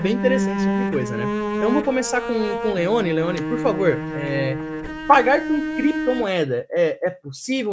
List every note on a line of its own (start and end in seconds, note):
0.00 0.92 G3
0.94 1.84 G#3
1.84 2.76 A#3
2.76 4.84 D#3
4.85 6.24 D#4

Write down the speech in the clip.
bem interessante esse tipo de coisa, né? Então vou começar com, com o Leone. Leone, por favor, é, pagar com criptomoeda é, é possível?